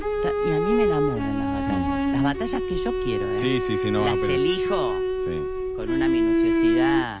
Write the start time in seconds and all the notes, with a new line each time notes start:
0.00 G#4
1.16 C#4
2.34 F#4
5.87 E4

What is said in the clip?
da- y a mí me enamoran las batallas, las batallas que yo quiero, ¿eh? Mm. Sí, sí, sí, no va a las pelear. elijo Sí, con una minuciosidad.